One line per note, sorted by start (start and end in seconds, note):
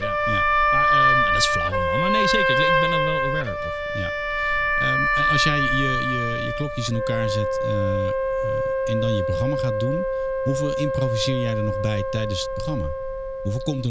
0.00 1.71 D5
1.71 3.44 C5
3.45 6.91 D5
6.91 13.83 C5